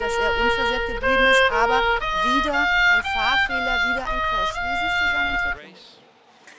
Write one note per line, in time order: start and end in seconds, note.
0.00 1.00 A#4
1.02 1.51 C5
1.51 2.00 A#4
2.00 2.50 D#5
2.52 3.03 F5
3.03 3.49 G5
3.49 3.99 F5
4.05 4.54 D#5
4.54 5.54 F5